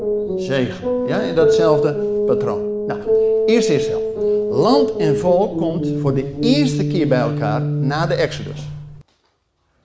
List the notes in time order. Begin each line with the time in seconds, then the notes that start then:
0.00 G#3
0.27 F#3
0.82 B3
1.39 A3
1.92 G#3
3.05 A3
4.15 G#3
4.69 A3
4.94 G#3
5.25 F#3
5.51 E3
5.77 D3
6.05 C#3
6.33 D3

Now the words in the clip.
zegenen. Ja, in datzelfde patroon. Nou, eerst Israël. Land en volk komt voor de eerste keer bij elkaar na de Exodus.